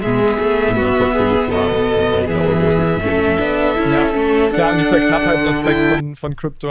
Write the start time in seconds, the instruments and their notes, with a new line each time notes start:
0.00 cello G#3, viola B3, violin G#4 E5
0.38 cello A3
0.75 cello B3, violin F#4
1.13 violin G#4
1.49 cello B2, violin A4 D#5
2.25 cello E3, violin G#4 E5
3.00 cello A3, viola C#4, violin A4
3.38 cello B3, viola D4
3.75 cello C#4, viola E4
4.12 cello A3, viola C#4
4.51 cello D4, viola D4, violin F#5
5.23 cello D3
5.62 viola E4, violin G5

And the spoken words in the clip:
Gut in meinem Portfolio zu haben, ja, weil der Euro ist es sicherlich nicht. Ja, Klar, und dieser Knappheitsaspekt von, von Krypto.